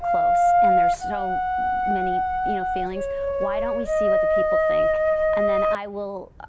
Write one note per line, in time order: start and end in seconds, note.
0.00 0.95 F5
0.98 2.89 F#5
2.91 3.84 C#5
3.84 5.75 D#5